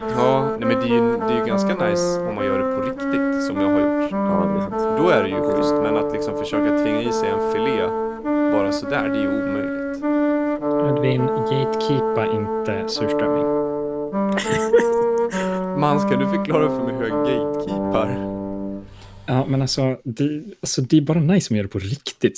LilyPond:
\new Staff \with { instrumentName = "bassoon" } { \time 4/4 \tempo 4 = 102 a4 c'8 ais8 a8 g8 f4 | c'4 cis'4 d'4 g4 | a4 d2 d'4 | a2 d'4 cis'4~ |
cis'4 d'4 d4 a4~ | a2 d2 | g8 a8 ais4 fis4 g4 | c4 d4 g,2 | }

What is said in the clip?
Ja, nej men det är, ju, det är ju ganska nice om man gör det på riktigt, som jag har gjort. Ja, det är sant. Då är det ju Det schysst, men att liksom försöka tvinga i sig en filé bara sådär, det är ju omöjligt. Edvin, gatekeepa inte surströmming. Mans, kan du förklara för mig hur jag gatekeepar? Ja, men alltså det, alltså, det är bara nice om man gör det på riktigt